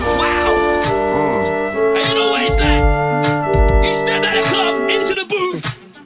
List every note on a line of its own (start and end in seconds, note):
0.00 0.44 A#3
0.00 1.72 D4
0.00 0.86 F4
0.00 0.86 D5
0.44 0.86 A3
0.86 1.72 G3
0.86 1.72 A#4
0.86 2.15 E5
1.72 2.57 A3
1.72 2.58 C#4
1.72 3.45 A4
2.17 3.42 F5
2.57 3.42 D3
2.57 4.30 D4
3.42 4.30 G3
3.42 4.30 A#4
3.42 5.13 E5
4.30 5.15 A3
4.30 5.15 C#4
4.30 4.70 A4
4.70 5.13 G4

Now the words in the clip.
Wow! Mm. You know what it's like? You stepped out of the club into the booth